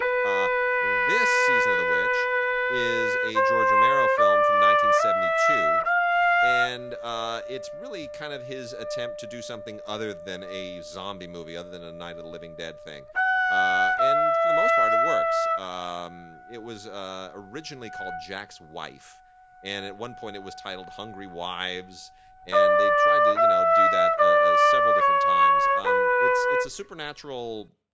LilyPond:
\new Staff \with { instrumentName = "trumpet" } { \time 4/4 \tempo 4 = 72 b'1 | c''4 d''4 e''4 f''4 | d''1~ | d''2.~ d''8. fis''16~ |
fis''8. e''2 fis''4~ fis''16~ | fis''1~ | fis''2. d''4 | e''4 d''4 cis''4 b'4 | }